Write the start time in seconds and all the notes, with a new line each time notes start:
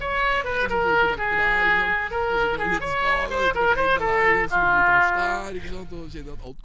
0.00 C#5
0.44 B4
0.69 A#4
1.17 G#4
2.10 A#4
2.58 G#4
2.80 C#5
3.29 C5
3.54 A#4
3.76 C5
3.99 A4
4.50 F4